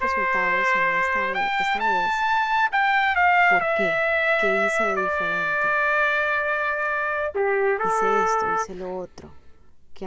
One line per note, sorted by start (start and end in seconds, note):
0.00 1.34 C5
1.34 1.79 G5
1.79 2.70 A5
2.72 3.15 G5
3.15 3.60 F5
3.60 4.95 E5
4.96 7.33 D5
7.35 7.78 G4
7.78 8.68 A4